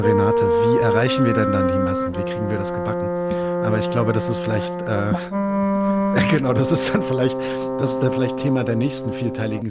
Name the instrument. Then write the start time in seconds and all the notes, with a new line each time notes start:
bassoon
0.00 A#3
1.04 C4
2.11 F3
5.30 G3
6.40 C3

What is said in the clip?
Renate, wie erreichen wir denn dann die Massen? Wie kriegen wir das gebacken? Aber ich glaube, das ist vielleicht, äh, genau, das ist dann vielleicht, das ist dann vielleicht Thema der nächsten vierteiligen